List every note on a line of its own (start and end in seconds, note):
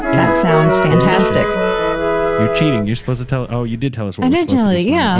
0.00 0.24 C#4
0.00 0.45 E4
0.00 0.44 G#4
0.00 0.88 E5
0.25 0.45 B3
0.45 0.64 A#3
0.45 1.34 F#4
0.45 0.67 C#5
0.64 0.86 F#3
0.64 0.88 A#4
0.88 1.09 B3
0.88 2.85 B4
0.88 1.98 D#5
1.09 1.31 A3
1.34 1.54 G#3
1.34 1.56 G#4
1.54 1.75 F#3
1.54 1.97 A4
1.77 2.87 E3
1.97 2.84 G#4
1.97 2.86 E5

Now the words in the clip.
It That sounds fantastic. delicious. You're cheating. You're supposed to tell. Oh, you did tell us what I did tell to you, yeah.